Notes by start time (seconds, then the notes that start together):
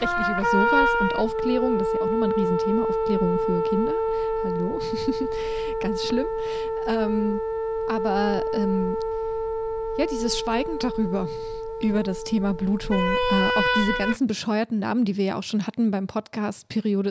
0.00 F4
0.41 A#4
1.24 A4
12.90 B4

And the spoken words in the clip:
recht nicht über sowas und Aufklärung. Das ist ja auch nochmal ein Riesenthema, Aufklärung für Kinder. Hallo. Ganz schlimm. Ähm, aber ähm, ja, dieses Schweigen darüber, über das Thema Blutung. Äh, auch diese ganzen bescheuerten Namen, die wir ja auch schon hatten beim Podcast Periode,